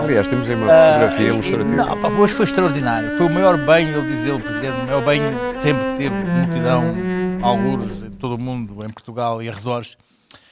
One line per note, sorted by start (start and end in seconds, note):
0.00 0.46 C#4
0.48 0.93 C4
0.93 1.39 C#4
1.40 1.86 C#3
1.88 2.32 G#3
2.32 2.78 C#4
2.78 3.70 D4
3.70 4.40 D#4
4.42 4.65 D4
4.65 4.88 C4
4.88 5.11 A#3
5.11 5.32 A3
5.32 5.54 B3
5.54 6.00 C4
6.07 6.25 G3
6.25 6.48 F3
6.48 6.93 E3
6.93 7.39 F#3
7.42 7.88 G3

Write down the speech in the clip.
Aliás, temos aí uma Ah, fotografia e- ilustrativa. Não, pá, hoje foi extraordinário. Foi o maior banho, ele dizia, o presidente, o maior banho sempre que teve de multidão, algures em todo o mundo, em Portugal e arredores.